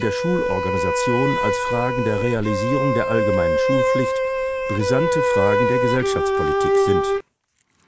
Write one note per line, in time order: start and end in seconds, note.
0.00 2.37 B4
2.43 4.79 C5
4.79 5.99 B4
6.01 7.21 G4